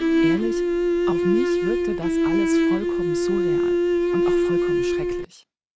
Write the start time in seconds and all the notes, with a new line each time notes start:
0.00 E4
0.38 F4
2.02 E4
2.80 F4